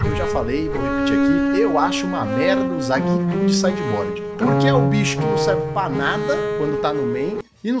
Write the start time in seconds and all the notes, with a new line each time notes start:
0.01 G#3
0.76 C#4
2.23 C4
2.96 F3
3.31 G3
3.67 G#3
4.44 C#3
5.19 D#3
5.93 G#3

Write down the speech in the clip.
Eu já falei, vou repetir aqui, eu acho uma merda usar Gitu de sideboard. Porque é o bicho que não serve pra nada quando tá no main e não